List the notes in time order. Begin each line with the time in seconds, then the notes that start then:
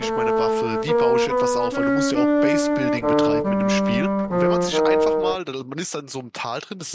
0.00 A3
0.86 A#3
1.28 B3
1.71 C#4
2.13 D4
3.01 D3
3.43 G3
4.29 F3
4.70 D#3